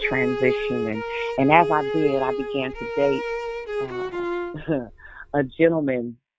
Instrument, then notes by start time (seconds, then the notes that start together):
violin
0.00 G#4
0.92 A#4
1.38 G#4
2.74 A#4
3.65 G#4
3.90 F#4
4.11 F4